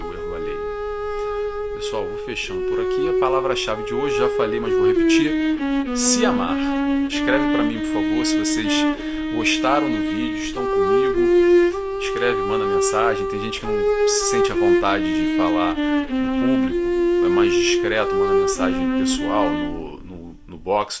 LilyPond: \new Staff \with { instrumentName = "viola" } { \time 4/4 \tempo 4 = 97 gis'1 | fis'2 gis'4. fis'8 | e'8 dis'8 cis'8 b4 cis'4 d'8~ | d'8 dis'4. d'8 dis'4.~ |
dis'4 g'4 f'4 g'4~ | g'2 gis'4 g'8 f'8 | dis'4. d'8 c'4 f'4~ | f'4 g'4 c'4 d'4 | }